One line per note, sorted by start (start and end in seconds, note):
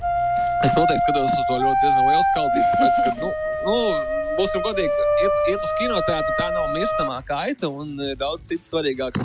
0.00 1.58 F5
1.58 2.35 G5
2.35 3.14 F5
3.14 4.72 D#5
4.72 5.51 D5
5.51 7.08 D#5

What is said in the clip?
Es noteikti skatos uz to ļoti diezgan lielu skaudību. Tāpēc, ka, nu, nu, būsim godīgi, iet, iet uz kinoteātru tā nav mirstamā kaita, un e, daudz citas svarīgākas